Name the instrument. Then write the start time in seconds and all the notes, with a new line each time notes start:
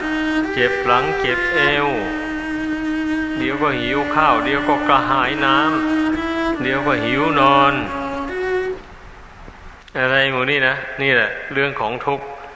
cello
0.00 D#4
0.44 G4
1.29 F4
1.73 D#4
3.48 D4
5.27 D#4
6.15 E4
6.54 D4
7.87 C#4
8.28 F#4